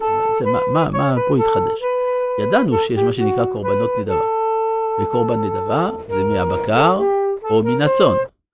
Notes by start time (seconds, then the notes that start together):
0.00 A4
0.43 B4
0.91 C#5
1.13 B4
1.35 A4
1.80 B4
2.68 A4
2.91 G4
3.13 F#4
3.61 B4
4.06 A4
6.07 A#4
6.72 A4
6.94 G4
7.41 A4
7.62 A#4
7.83 C5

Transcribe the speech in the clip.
אז בעצם, מה, מה, מה פה התחדש? ידענו שיש מה שנקרא קורבנות נדבה. וקורבן נדבה זה מהבקר או מן הצאן.